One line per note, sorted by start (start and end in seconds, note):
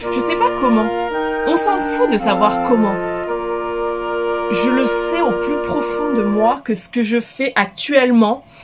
0.00 1.09 A#2
0.00 1.10 F4
0.00 2.19 A#4
0.00 0.82 D5
0.82 1.09 F5
1.09 2.18 D#3
1.09 1.65 D#4
1.09 2.19 G5
1.65 2.17 D4
2.17 3.26 F3
2.17 2.72 C4
2.17 3.26 A4
2.17 2.73 F5
2.74 6.55 F4
2.74 3.28 D#5
3.26 6.53 A#3
3.26 6.53 A#4
3.26 6.55 D5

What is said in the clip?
Je sais pas comment. On s'en fout de savoir comment. Je le sais au plus profond de moi que ce que je fais actuellement